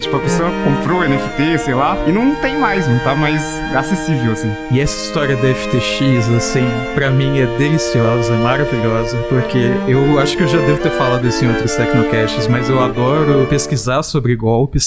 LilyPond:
<<
  \new Staff \with { instrumentName = "violin" } { \time 4/4 \tempo 4 = 139 ais'4 dis''4 f''2~ | f''4 g''2.~ | g''2.~ g''16 dis''8.~ | dis''2~ dis''16 f''4.~ f''16~ |
f''16 d''2.~ d''8.~ | d''2. f''4 | a''4 g''4 a''8 g''8 f''4 | e''8 d''8 e''4 d''2 | }
  \new Staff \with { instrumentName = "violin" } { \time 4/4 g'8 gis'8 ais'4 c''4 ais'4~ | ais'1~ | ais'2.~ ais'16 c''8.~ | c''1~ |
c''16 ais'2.~ ais'8.~ | ais'1 | c''4 d''4 a'2~ | a'4. g'8 fis'2 | }
  \new Staff \with { instrumentName = "viola" } { \time 4/4 dis'1 | d'4 dis'2.~ | dis'1~ | dis'2~ dis'16 c'4.~ c'16~ |
c'16 f'2.~ f'8.~ | f'2 g'4 f'4~ | f'2 e'4 d'4~ | d'4 cis'4 a2 | }
  \new Staff \with { instrumentName = "cello" } { \time 4/4 dis8 f8 g4 gis4 ais4 | ais,4 dis2.~ | dis2.~ dis16 gis8.~ | gis2~ gis16 a4.~ a16~ |
a16 ais2.~ ais8.~ | ais4. a8 g4 d4 | a4 b4 cis'4 d'4 | a4 a,4 d2 | }
>>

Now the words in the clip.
Tipo, a pessoa comprou o NFT, sei lá, e não tem mais, não tá mais acessível, assim. E essa história da FTX, assim, para mim é deliciosa, maravilhosa, porque eu acho que eu já devo ter falado isso em outros Tecnocasts, mas eu adoro pesquisar sobre golpes,